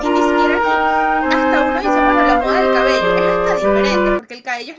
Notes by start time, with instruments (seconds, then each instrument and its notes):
0.00 bassoon D4, clarinet F4, oboe A#4, flute A#5
0.60 clarinet D#4, bassoon D#4, flute G5
1.21 bassoon C4, oboe C5, flute G#5
1.81 bassoon B3, clarinet D4, oboe D5, flute G5
2.13 flute F5
2.39 bassoon C4, clarinet G4, oboe C5, flute D#5
2.99 bassoon F3, clarinet G#4, flute D5
3.60 bassoon G3, clarinet G4, oboe B4
3.90 clarinet F4